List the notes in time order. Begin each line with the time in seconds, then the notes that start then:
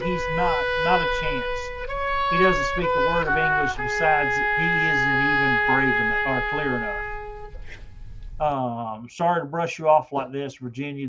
0.00 B4
1.87 C#5
2.81 B4
3.25 F#4
3.77 G#4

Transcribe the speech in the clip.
He's not not a chance. He doesn't speak a word of English. Besides, he isn't even brave enough or clear enough. Um, sorry to brush you off like this, Virginia.